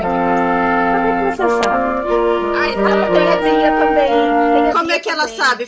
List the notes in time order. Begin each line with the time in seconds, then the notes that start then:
0.00 F3 C4 A4 F5
1.37 A#3 F4 D5
1.70 C4
2.03 A#3 F4 A#4
2.40 G#3
2.74 G3 G4 D#5
3.06 F3 F4 D5
3.38 D#3 D#4 G5
4.06 A#3 D4 F5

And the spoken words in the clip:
Carça... Como é que você sabe? Ah, então Ah, tem a Bia também. Tem a Como Bia é que ela também, sabe?